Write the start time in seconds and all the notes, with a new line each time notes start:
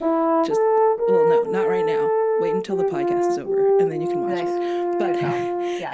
0.00 E4
0.49 A4
0.98 A#4
1.45 A4
2.68 G4
2.91 F4
3.44 G4
3.90 F4